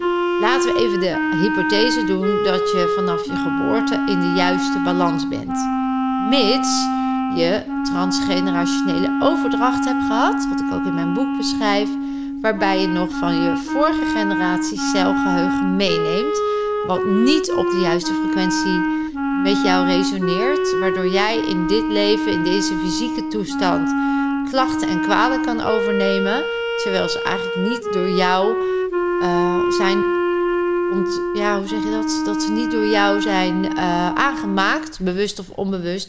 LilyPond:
\new Staff \with { instrumentName = "clarinet" } { \time 4/4 \tempo 4 = 55 f'4 dis'4 gis'4 cis'4~ | cis'4 c'2 cis'4~ | cis'2.~ cis'8 dis'8 | cis'8 dis'4 cis'4 gis'4 fis'8 |
f'8 dis'4 cis'4 fis'4 dis'8~ | dis'4. cis'4 dis'4 ais'8~ | ais'4. gis'8 fis'8 f'4.~ | f'4 dis'2. | }